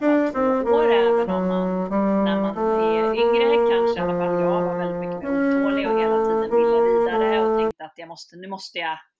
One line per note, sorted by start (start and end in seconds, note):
0.00 0.32 D4
0.33 0.64 C4
0.64 1.26 A#3
1.26 1.89 F#3
1.89 2.52 G3
2.54 3.16 A3
3.16 3.94 A#3
3.96 5.21 F3
5.21 5.83 C#4
5.83 6.46 A3
6.49 7.10 A#3
7.10 7.71 A3